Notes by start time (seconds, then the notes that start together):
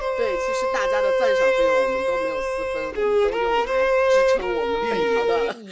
0.00 C5
2.95 G#4
3.32 A#4
3.66 C5
4.41 A#4